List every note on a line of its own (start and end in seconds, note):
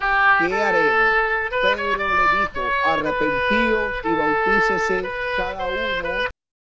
0.00 0.49 G4
0.50 1.51 A4
1.51 1.76 B4
1.77 1.98 C#5
1.98 2.48 D5
2.54 3.04 C#5
3.04 4.03 B4
4.03 5.03 A4
5.03 5.53 B4
5.58 6.03 C5
6.03 6.28 B4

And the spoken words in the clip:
¿qué haremos? Pedro le dijo, arrepentíos y bautícese cada uno